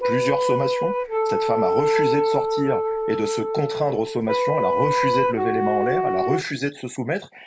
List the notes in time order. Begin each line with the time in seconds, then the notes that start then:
0.00 B4
1.07 A4
4.26 B4
5.33 F#4